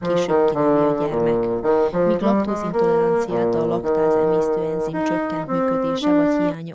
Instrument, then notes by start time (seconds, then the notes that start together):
bassoon
0.01 F3
0.27 D#3
0.53 D3
1.09 A#2
1.62 D#3
1.92 F3
2.20 G3
2.46 G#3
2.72 A#3
3.28 A#2
3.82 D#3
4.92 D#4
5.47 C4
6.00 D4